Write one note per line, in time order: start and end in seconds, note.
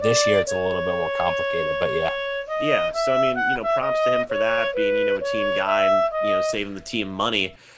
0.00 0.45 D5
0.46 2.47 C#5
2.47 2.92 D#5
2.93 3.34 E5
3.34 3.57 F#5
3.62 3.80 E5
3.80 4.25 D#5
4.29 4.74 C#5
4.74 5.19 B4
5.20 5.65 C#5
5.65 6.10 E5
6.10 6.55 D#5